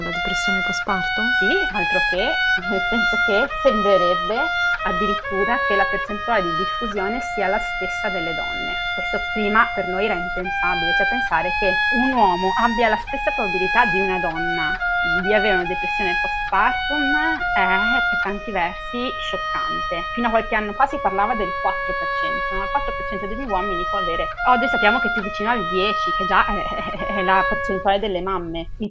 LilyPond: \new Staff \with { instrumentName = "oboe" } { \time 4/4 \tempo 4 = 69 f''4 fis''4 gis''8 fis''8 f''4 | dis''4 f''8 dis''8 cis''4 dis''4 | f''1 | g''4 gis''4 ais''4 gis''4~ |
gis''8 fis''8 f''8 fis''8 gis''4 fis''4 | f''4 dis''2. | cis''2. dis''4 | f''4 dis''2 cis''4 | }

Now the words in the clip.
la depressione postpartum? Sì, altro che, nel senso che sembrerebbe addirittura che la percentuale di diffusione sia la stessa delle donne. Questo prima per noi era impensabile, cioè pensare che un uomo abbia la stessa probabilità di una donna di avere una depressione postpartum è per tanti versi scioccante. Fino a qualche anno fa si parlava del 4%, no? il 4% degli uomini può avere, oggi sappiamo che è più vicino al 10%, che già è, la percentuale delle mamme. Il